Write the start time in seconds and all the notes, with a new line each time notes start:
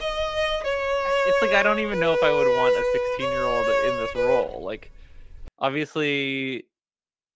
0.00 D#5
0.64 C#5
1.91 B4
3.19 C#5
4.15 B4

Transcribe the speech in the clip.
it's like I don't even know if I would want a 16 year old in this role. Like, obviously,